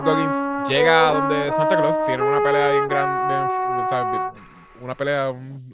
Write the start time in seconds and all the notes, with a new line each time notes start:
0.00 C#4
0.73 B3
1.10 C#4
1.47 D#4
2.18 G#4
2.89 F#4